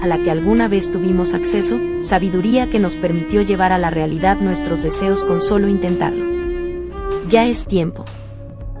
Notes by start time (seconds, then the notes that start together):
0.00 F4
0.37 E4
0.70 F4
2.09 D#4
4.17 D4
4.86 G4
5.52 F4
6.92 G4
7.26 D#4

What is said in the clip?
a la que alguna vez tuvimos acceso, sabiduría que nos permitió llevar a la realidad nuestros deseos con solo intentarlo. Ya es tiempo.